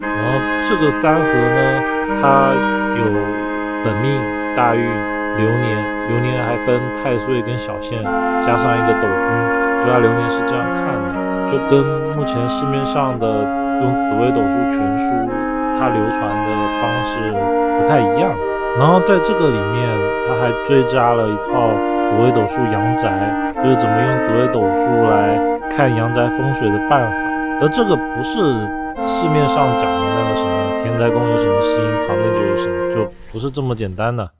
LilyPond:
<<
  \new Staff \with { instrumentName = "flute" } { \time 4/4 \tempo 4 = 58 c''4 ais'2 c''4~ | c''2.~ c''8. f''16~ | f''8. cis''2 dis''4~ dis''16~ | dis''8. f''4. fis''8 gis''4~ gis''16~ |
gis''8. f''4 dis''2~ dis''16~ | dis''8. f''4 g''4 f''8 dis''8 f''16~ | f''8. g''2.~ g''16 | f''4 dis''4 d''4 c''4 | }
  \new Staff \with { instrumentName = "oboe" } { \time 4/4 gis'4 g'4 ais'4 gis'4~ | gis'2.~ gis'8. f'16~ | f'2~ f'8. ais'4 gis'16~ | gis'2.~ gis'8. c''16~ |
c''8. ais'2.~ ais'16~ | ais'2~ ais'8. a'4 ais'16~ | ais'1 | c''2 ais'2 | }
  \new Staff \with { instrumentName = "clarinet" } { \time 4/4 dis'1~ | dis'2.~ dis'8. c'16~ | c'8. cis'2. c'16~ | c'8. cis'2 dis'4~ dis'16~ |
dis'8. d'4 g'2~ g'16~ | g'8. f'4 dis'8 d'8 dis'4 d'16~ | d'8. dis'2.~ dis'16 | c'2 d'8 dis'8 f'4 | }
  \new Staff \with { instrumentName = "bassoon" } { \time 4/4 gis4 dis4 g4 gis4~ | gis2.~ gis8. a16~ | a8. ais4. f8 fis8 dis8 gis16~ | gis8. cis4 cis'4 c'4 gis16~ |
gis8. ais4 dis2~ dis16~ | dis8. d'4 dis'4 c'4 ais16~ | ais8. dis'2.~ dis'16 | a2 ais4 f4 | }
>>